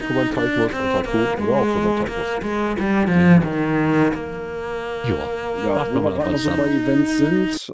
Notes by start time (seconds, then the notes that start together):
0.00 D#4
0.35 D4
0.72 C4
1.04 A#3
1.37 G#3
2.07 A#3
2.41 G#3
2.79 G3
3.07 F3
3.43 D#3
4.13 A#3
6.21 D#4